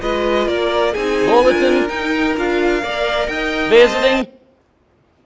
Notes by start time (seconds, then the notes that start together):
0.00 G#3 F4 B4 D#5
0.47 A#3 A#4 D5
0.92 C4 D#4 G#4 G#5
1.42 D4 F4 A#4
1.88 D#4 G5
2.36 D4 F4 F5
2.81 A#3 A#4 D5
3.26 D#4 D#5 G5
3.74 C4 C5 A5